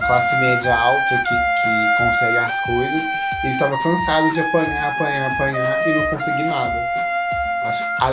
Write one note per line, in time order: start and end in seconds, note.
0.00 0.62 F5
0.63 1.25 G5
1.25 2.47 F5
2.47 3.71 G5
3.72 4.34 A#5
4.34 5.53 G#5
5.53 6.15 D#5
6.19 8.04 F5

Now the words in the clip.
classe média alta que, que consegue as coisas. Ele estava cansado de apanhar, apanhar, apanhar e não conseguir nada. Acho, a,